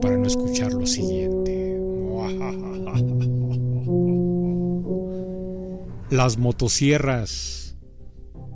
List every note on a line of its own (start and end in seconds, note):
0.00 0.97 B3
0.99 2.93 F#3
2.93 3.87 B2
3.87 4.83 F3
4.87 5.84 F#3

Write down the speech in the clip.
para no escuchar lo siguiente. Las motosierras.